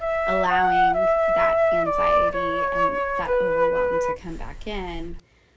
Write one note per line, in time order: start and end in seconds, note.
0.00 0.47 E5
0.48 0.93 F#5
0.93 1.85 E5
1.85 2.32 D5
2.32 3.25 C#5
3.26 4.19 B4